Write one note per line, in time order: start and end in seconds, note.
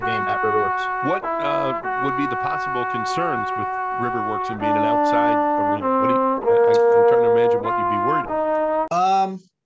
0.01 1.22 F#4
1.22 1.83 E4
1.83 4.59 F#4
4.59 5.80 D4
5.80 6.41 C4
6.43 7.63 A#3
7.63 8.25 F4
8.28 8.88 D#4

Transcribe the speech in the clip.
game at Riverworks. What uh, would be the possible concerns with Riverworks and being an outside arena? What do you, I, am trying to imagine what you'd be worried about. Um,